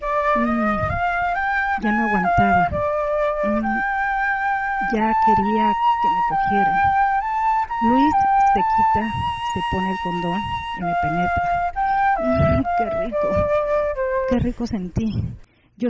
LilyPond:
\new Staff \with { instrumentName = "flute" } { \time 4/4 \tempo 4 = 133 d''4 dis''4 f''4 g''4 | gis''4 f''4 d''2 | g''2. a''4 | ais''2 g''2 |
a''4 ais''4 g''4 a''4 | ais''1 | f''2 g''4 e''4 | f''8 e''8 d''2 c''4 | }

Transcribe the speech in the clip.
Mm, ya no aguantaba. Mm, ya quería que me cogieran. Luis se quita, se pone el condón y me penetra. Mm, qué rico, qué rico sentí. Yo